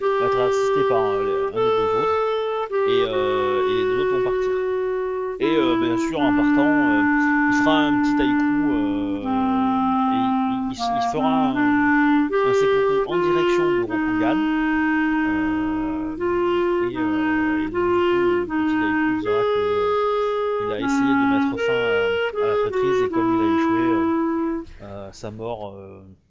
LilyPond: \new Staff \with { instrumentName = "clarinet" } { \time 4/4 \tempo 4 = 78 g'2 a'4. g'8 | fis'2. e'4 | d'1 | c'2 ais8 c'8 d'4 |
g'4 f'4 dis'2~ | dis'4 f'4 dis'4 f'4 | dis'4 gis'2 cis'4 | ais'4 gis'8 fis'8 e'2 | }